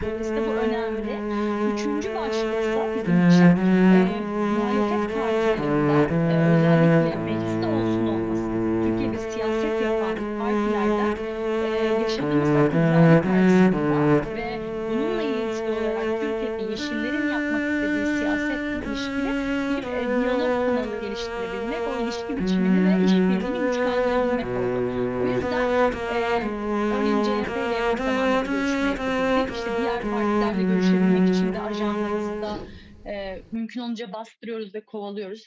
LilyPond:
\new Staff \with { instrumentName = "cello" } { \time 4/4 \tempo 4 = 59 a4 gis4 a4 f8 fis8 | gis4 a8 d8 e4 a,4~ | a,4 a4 gis4 a4 | d8 e8 fis8 d8 a2~ |
a8 d'2 cis'4 b8~ | b8 ais4. fis4 b4 | b,4 b8 ais8 gis4 ais8 c'8 | cis'8 c'8 ais8 gis8 fis4 gis4 | }